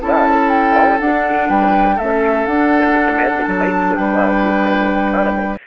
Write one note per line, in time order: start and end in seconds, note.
0.00 1.00 C#4
0.00 0.99 E4
0.00 1.48 A4
0.00 0.49 A5
0.49 0.98 G5
0.99 1.98 D4
0.99 1.49 D4
0.99 1.49 F#5
1.48 1.98 G3
1.48 1.95 B4
1.48 1.98 G5
1.95 2.45 A3
1.95 2.49 C#4
1.95 3.93 A4
1.95 2.45 E5
2.45 3.45 D4
2.45 5.57 D4
2.45 3.44 F#5
3.44 3.96 F#3
3.44 3.94 A5
3.95 5.57 G3
3.95 5.57 B4
3.95 5.56 G5